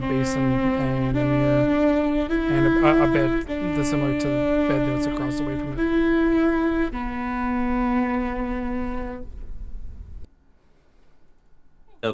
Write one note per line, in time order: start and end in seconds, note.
0.00 1.14 C4
1.14 2.29 D4
2.29 3.44 E4
3.47 5.76 D4
5.76 6.91 E4
6.91 9.22 B3